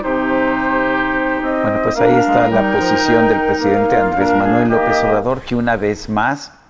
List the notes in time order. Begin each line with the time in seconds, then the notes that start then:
0.00 C3 D#4 G4 C5
1.41 C4 D#5
1.94 A#3 D4 A#4 F5
2.27 G#3
2.50 G3 D#4 G5
2.78 F3
3.03 D#3
3.58 A#3 F5
3.88 F4
4.14 A#2 D4 A#4
4.43 G#4
4.67 D#3 A#3 G4 D#5